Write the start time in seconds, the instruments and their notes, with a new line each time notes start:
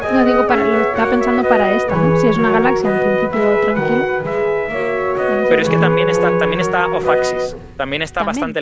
0.00 double bass C4, horn G#4, flute D#5, trumpet G#5
0.25 trumpet F#5
0.47 double bass C#4, flute C#5, trumpet E5
0.70 double bass B3
0.93 double bass A#3, horn F#4, trumpet F#5
1.20 trumpet E5
1.42 double bass B3, flute B4, trumpet D#5
1.88 double bass E3, horn G#4, trumpet C#5
2.35 double bass F#3, horn F#4, flute A#4
2.82 double bass B3, flute B4, trumpet D#5
3.31 double bass G#3, horn G#4, trumpet E5
3.75 double bass D#3, horn F#4, trumpet F#5
4.22 double bass G#3, horn G#4, trumpet E5
4.68 double bass A#3, flute C#5
4.75 horn F#4
5.17 double bass B3, trumpet D#5
5.42 flute B4
5.63 double bass E3, horn G#4, trumpet C#5
6.10 double bass F3
6.54 double bass F#3, horn F#4, flute A#4
7.03 double bass B3, flute B4, trumpet D#5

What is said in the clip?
No digo para, lo estaba pensando para esta, ¿no? Si es una galaxia en principio tranquila. en Pero es que también está, también está off-axis, también está También. bastante